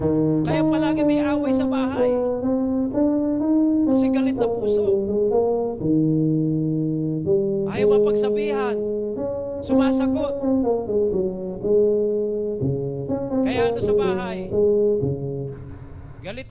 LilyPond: \new Staff \with { instrumentName = "tuba" } { \time 4/4 \tempo 4 = 124 dis4 dis'4 d'4 c'4 | b4 c'4 d'4 dis'4 | c'4 ais8 gis8 g8 gis8 ais4 | dis2. g4 |
gis2. cis'4 | c'4 cis'8 c'8 ais8 gis8 fis4 | gis2 cis4 cis'8 c'8 | ais8 gis8 fis4 gis4 cis4 | }